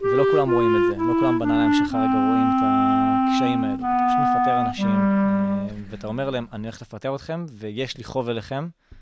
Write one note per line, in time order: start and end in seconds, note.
0.00 0.45 G4
0.45 0.92 F4
0.95 1.40 E4
1.40 1.88 D4
1.89 3.78 C4
3.78 4.74 B3
4.74 5.70 G3